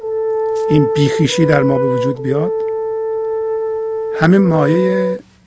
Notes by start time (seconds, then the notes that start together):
0.00 A4
1.28 B4
2.15 A4
4.33 B4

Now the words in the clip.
این بیخیشی در ما به وجود بیاد همه مایه